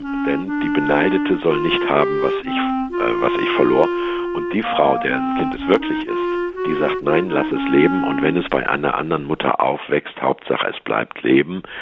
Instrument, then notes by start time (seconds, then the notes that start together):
clarinet
0.00 C#4
0.45 D4
1.46 F4
1.93 G4
2.41 C4
2.89 F4
4.59 A#3
5.07 C4
5.57 C#4
5.78 D#4
6.05 F4
6.52 F#4
7.03 F4
7.25 D#4
7.49 C#4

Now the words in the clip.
denn die Beneidete soll nicht haben, was ich, äh, was ich verlor. Und die Frau, deren Kind es wirklich ist, die sagt, nein, lass es leben und wenn es bei einer anderen Mutter aufwächst, Hauptsache es bleibt leben,